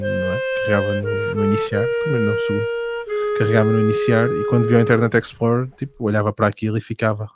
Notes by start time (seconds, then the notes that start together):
0.00 C5
1.03 A#4
1.34 A4
1.70 A#4
3.06 G#4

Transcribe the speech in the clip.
não é? carregava no, no iniciar, primeiro não, segundo carregava no iniciar e quando via o Internet Explorer, tipo, olhava para aquilo e ficava,